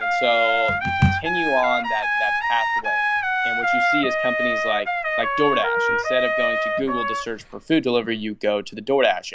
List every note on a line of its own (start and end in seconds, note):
0.00 0.80 F5
0.80 1.21 G5
1.24 1.62 G#5
1.62 1.82 F5
1.84 2.02 A#5
2.02 2.41 G#5
2.41 2.81 A#5
2.84 3.22 G#5
3.22 3.62 F#5
3.62 4.02 F5
4.02 4.83 D#5
4.86 5.03 F5
5.03 5.22 D#5
5.22 5.63 C#5
5.63 6.03 A#4
6.03 6.84 D#5
6.87 7.27 C#5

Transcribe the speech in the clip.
And so you continue on that that pathway. And what you see is companies like like DoorDash. Instead of going to Google to search for food delivery, you go to the DoorDash